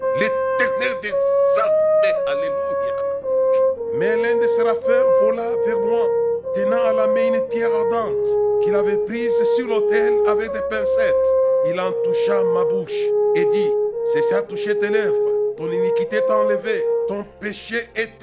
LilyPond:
\new Staff \with { instrumentName = "horn" } { \time 4/4 \tempo 4 = 112 c''2 cis''4 dis''4 | cis''2 c''4 ais'4~ | ais'4 c''4 ais'2 | c''2 ais'4 gis'4~ |
gis'4 ais'4 gis'4. cis''8 | c''2 ais'2 | gis'2 ais'4 gis'4~ | gis'4 ais'4 c''4 ais'4 | }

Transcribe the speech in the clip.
l'éternel des armées. Alléluia. Mais l'un des séraphins vola vers moi, tenant à la main une pierre ardente qu'il avait prise sur l'autel avec des pincettes. Il en toucha ma bouche et dit, c'est ça toucher tes lèvres, ton iniquité est enlevée, ton péché est